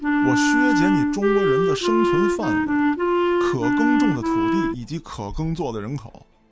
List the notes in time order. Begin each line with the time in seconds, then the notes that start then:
0.00 D4
1.19 G4
1.80 F4
2.38 D#4
2.65 D4
2.96 F4
3.58 D4
4.19 E4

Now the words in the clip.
我削减你中国人的生存范围、可耕种的土地以及可耕作的人口，